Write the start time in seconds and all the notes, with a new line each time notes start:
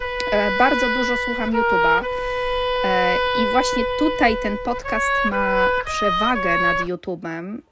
0.00 B4
1.53 A#4
2.02 B4
4.84 C#5
5.32 B4
5.85 D#5
6.34 C#5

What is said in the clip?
bardzo dużo słucham YouTube'a. I właśnie tutaj ten podcast ma przewagę nad YouTube'em,